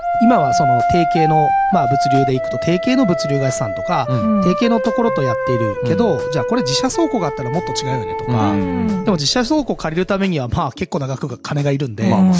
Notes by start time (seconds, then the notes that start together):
0.00 F5
1.15 G5
1.72 F5
2.33 E5
4.04 D5
4.62 C5
5.73 B4
6.92 A4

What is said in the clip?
今はその定型の、まあ物流でいくと定型の物流会社さんとか、うん。定型のところとやっているけど、じゃあこれ自社倉庫があったらもっと違うよねとか、うん。でも自社倉庫借りるためにはまあ結構な額が金がいるんで、